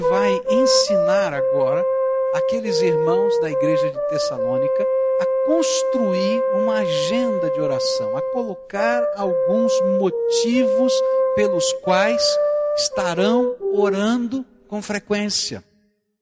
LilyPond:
\new Staff \with { instrumentName = "horn" } { \time 4/4 \tempo 4 = 137 b'4 c''4 d''4 c''4~ | c''2 ais'2 | c''4 d''4 c''2~ | c''1~ |
c''1 | d''4 c''2 ais'4 | c''2. d''4~ | d''4. c''8 b'4 g'4 | }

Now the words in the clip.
vai ensinar agora aqueles irmãos da igreja de Tessalônica a construir uma agenda de oração, a colocar alguns motivos pelos quais estarão orando com frequência,